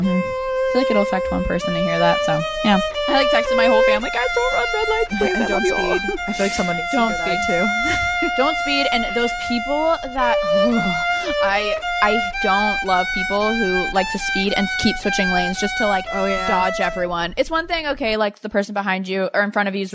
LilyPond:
\new Staff \with { instrumentName = "violin" } { \time 4/4 \tempo 4 = 112 c''2. d''4~ | d''8 dis''4 d''4 c''4 f''8~ | f''4. g''2 f''8~ | f''1~ |
f''2. d''4 | f''4 d''8 dis''8 f''4 g''4 | fis''4 g''4 a''8 g''8 fis''4 | g''4 fis''4 e''2 | }